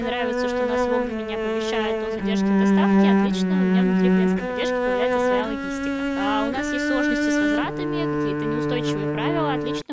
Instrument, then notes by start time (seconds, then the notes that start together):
cello
0.00 B3
1.09 A3
2.20 G3
3.29 F#3
4.40 B3
5.44 C#4
6.55 D4
7.63 D3